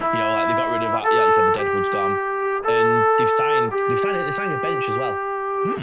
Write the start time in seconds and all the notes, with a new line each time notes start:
0.00 E4
1.03 A4
1.57 G4
2.63 A4
3.71 G4